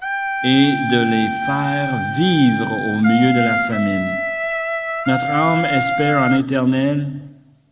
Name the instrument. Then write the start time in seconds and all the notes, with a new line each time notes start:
trumpet
0.00 G5
3.03 F5
3.71 E5
5.05 F5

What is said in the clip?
et de les faire vivre au milieu de la famine. Notre âme espère en Éternel,